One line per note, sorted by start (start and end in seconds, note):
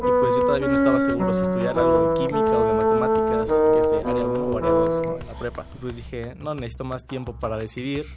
0.00 0.57 B3
0.60 1.17 C#4
1.18 1.73 F#3
1.73 2.30 E3
2.31 3.45 A3
3.47 4.01 D#3
4.01 4.58 B2
4.59 5.16 E3